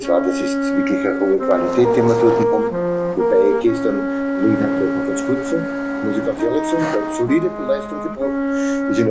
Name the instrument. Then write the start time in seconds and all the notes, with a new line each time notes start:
bassoon
0.00 C#4
1.38 C4
1.82 A#3
2.70 F3
3.17 A#3
3.63 C#4
6.36 D#4
7.26 G#3
8.19 C#4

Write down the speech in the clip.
zwei. Das ist wirklich eine hohe Qualität, die wir dort haben. Wobei gestern Lina hat mir ganz gut gefallen, muss ich ganz ehrlich sagen. Hat solide Leistung gebracht. Ist in